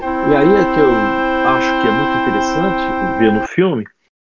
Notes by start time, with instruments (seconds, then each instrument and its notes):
0.00 bassoon C4, clarinet E4, oboe C5, flute G5